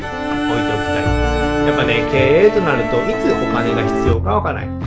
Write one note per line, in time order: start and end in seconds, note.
0.00 3.10 D4
0.00 1.04 D4
0.00 3.63 A4
0.00 2.07 F#5
1.04 2.07 D3
2.09 3.11 A3
2.09 4.13 E5
3.11 4.13 A2
3.11 4.13 C#4
3.64 4.13 G4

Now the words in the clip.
置いておきたい。やっぱね、経営となるといつお金が必要かわからない。